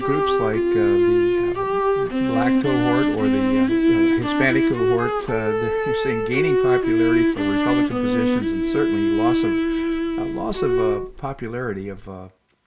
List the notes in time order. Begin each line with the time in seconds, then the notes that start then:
0.00 G4
0.53 F4
1.55 G4
2.10 C4
2.63 D4
3.18 C4
3.68 E4
4.22 D4
4.49 E4
4.74 F#4
4.98 G#4
5.28 A4
6.33 F#4
6.82 E4
7.37 D4
7.90 B3
8.41 E4
10.54 F#4